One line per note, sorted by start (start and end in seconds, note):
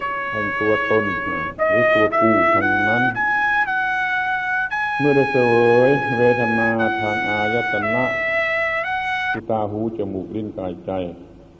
0.00 1.55 C#5
1.58 2.10 D#5
2.11 2.61 E5
2.61 3.13 F#5
3.14 3.66 G#5
3.66 4.70 F#5
4.70 6.78 G#5
6.78 7.82 F#5
7.82 8.83 E5
8.83 9.36 F#5